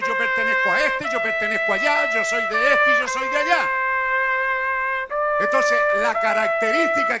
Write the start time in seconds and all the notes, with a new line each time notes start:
0.01 C5
1.03 E5
2.52 D5
3.06 C5
5.09 D5
6.13 E5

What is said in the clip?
Yo pertenezco a este, yo pertenezco allá, yo soy de este y yo soy de allá. Entonces, la característica